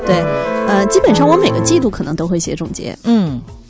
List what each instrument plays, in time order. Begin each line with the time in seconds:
0.00 double bass A3, trombone F4, clarinet B4, flute D5
0.22 double bass G#3, trombone E4
0.44 double bass A3, flute C5
0.84 clarinet A4
1.05 double bass E3, trombone D4, clarinet G#4, flute B4
1.23 trombone C4, flute A4
1.43 double bass A2, clarinet E4